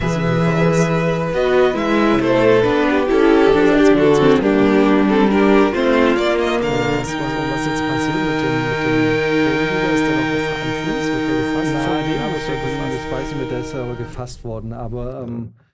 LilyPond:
<<
  \new Staff \with { instrumentName = "violin" } { \time 4/4 \tempo 4 = 136 e''2. dis''4 | e''4 c''4 b'4 a'4~ | a'8 g'8 a'4 g'4. a'8 | ais'4 c''4 d''8 dis''8 f''4 |
g''1~ | g''1~ | g''1~ | g''1 | }
  \new Staff \with { instrumentName = "violin" } { \time 4/4 b'1~ | b'4 a'4. g'4.~ | g'4 fis'4 d'2 | g'4 f'2 ais'4~ |
ais'1~ | ais'1~ | ais'1~ | ais'1 | }
  \new Staff \with { instrumentName = "viola" } { \time 4/4 gis'2. fis'4 | e'2 d'4 e'4 | d'4. c'8 ais4. c'8 | d'4 c'4 ais2 |
dis'1~ | dis'1~ | dis'1~ | dis'1 | }
  \new Staff \with { instrumentName = "cello" } { \time 4/4 e2. b4 | gis4 a4 b4 cis'4 | d'4 d4 g2~ | g4 a4 ais4 d4 |
dis1~ | dis1~ | dis1~ | dis1 | }
>>